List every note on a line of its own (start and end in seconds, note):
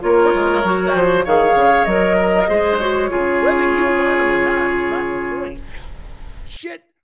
0.00 0.33 A#3
0.00 0.61 F4
0.00 0.96 A#4
0.00 1.24 C#5
0.34 0.63 G#3
0.63 0.94 F#3
0.63 1.25 F#4
0.94 1.24 F3
0.94 1.24 C5
1.24 1.54 D#3
1.24 1.87 G#4
1.24 2.16 C#5
1.24 1.85 F5
1.54 1.84 C#3
1.85 2.47 F#3
1.85 2.47 A#4
1.85 2.76 D#5
2.18 2.48 A#4
2.47 3.10 G#3
2.47 2.77 G#4
2.47 3.10 C5
2.78 3.09 F#4
2.78 5.54 C#5
3.09 5.56 C#3
3.09 5.54 F4
3.09 5.55 G#4